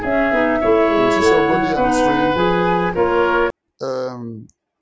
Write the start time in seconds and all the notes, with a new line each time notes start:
0.00 C#4 G#4 E5
0.31 B3 D#4
0.60 A3 E4 C#5
0.88 G#3
1.20 A3 F#5
1.49 F#3
1.75 B3 D#4 B4
2.35 F3 G#4 G#5
2.94 A#3 F4 A#4 C#5